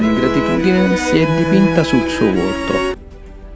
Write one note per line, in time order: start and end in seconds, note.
0.00 0.59 G#3
0.00 0.89 E4
0.00 2.35 B4
0.00 0.59 E5
0.60 1.19 B3
0.60 1.19 F#5
0.89 1.18 D#4
1.19 1.77 E3
1.19 2.66 E4
1.19 2.35 G#5
1.78 2.08 E4
2.08 2.34 D#4
2.34 2.93 C#4
2.34 2.94 C#5
2.34 2.94 A#5
2.66 2.94 F#4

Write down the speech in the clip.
di gratitudine si è dipinta sul suo volto.